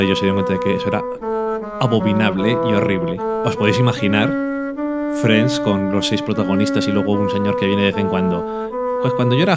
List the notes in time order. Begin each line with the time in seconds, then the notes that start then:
0.00 B3
1.20 A3
1.60 G#3
1.98 F#3
2.35 E3
3.16 A3
3.54 B3
3.95 C#4
4.75 D4
6.31 C#4
7.11 B3
7.91 A3
8.69 B3